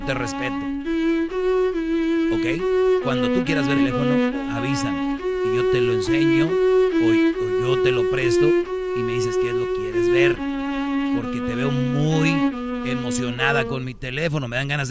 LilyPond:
\new Staff \with { instrumentName = "viola" } { \time 4/4 \tempo 4 = 139 cis'2 e'4 fis'4 | e'2 fis'4 b4 | cis'4 b4 cis'2 | fis'2 e'4 fis'4 |
e'4 fis'2 f'4 | fis'2. f'4 | cis'2 b2 | cis'4 b2 ais4 | }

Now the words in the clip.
te respeto. ¿Ok? Cuando tú quieras ver el teléfono, avísame. Y yo te lo enseño o, o yo te lo presto y me dices qué es lo que quieres ver porque te veo muy emocionada con mi teléfono. Me dan ganas